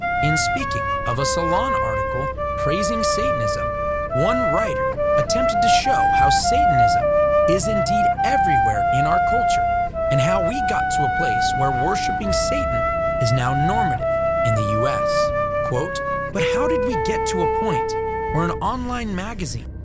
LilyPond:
\new Staff \with { instrumentName = "flute" } { \time 4/4 \tempo 4 = 103 f''4 cis''4 c''2 | d''2. e''4 | c''8 d''8 e''8 f''8 g''4 f''4 | d''4 e''8 f''8 g''4 f''4~ |
f''4 e''4 fis''2~ | fis''4 e''2 fis''4 | e''4 d''2 cis''4 | b'4 a'2. | }